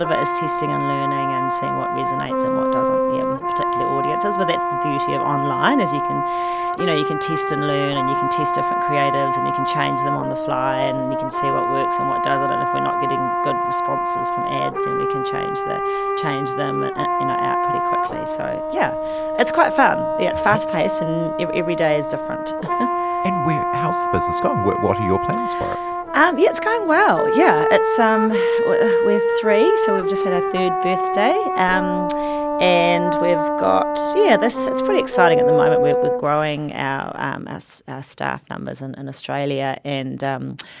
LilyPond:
\new Staff \with { instrumentName = "trombone" } { \time 4/4 \tempo 4 = 53 f'2 c'4 f'4~ | f'2 g'4 f'4~ | f'4 dis'4 f'2~ | f'4 g'2 f'4 |
dis'1 | f'2. e'4 | a'4 ais'4 a'8 g'8 fis'4 | d'2~ d'8 c'8 b4 | }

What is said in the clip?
of it is testing and learning and seeing what resonates and what doesn't. Yeah, with particular audiences. But that's the beauty of online is you can, you know, you can test and learn, and you can test different creatives, and you can change them on the fly, and you can see what works and what doesn't. And if we're not getting good responses from ads, then we can change the change them, uh, you know, out pretty quickly. So yeah, it's quite fun. Yeah, it's fast paced, and every day is different. and where how's the business going? What are your plans for it? Um, yeah, it's going well. Yeah, it's um, we're three, so we've just had our third birthday. Um, and we've got yeah, this it's pretty exciting at the moment. We're, we're growing our, um, our, our staff numbers in, in Australia, and um,